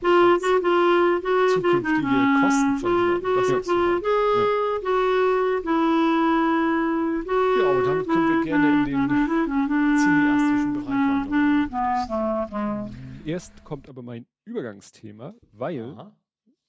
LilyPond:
\new Staff \with { instrumentName = "clarinet" } { \time 4/4 \tempo 4 = 149 f'4 fis'8 f'4. fis'4 | f'8 dis'8 cis'2 f'4 | fis'4 f'4 gis'2 | fis'2 e'2~ |
e'2 fis'2 | e'4 d'4 cis'8 d'8 e'8 cis'8 | d'2. cis'4 | d'4 b4 a4 gis4 | }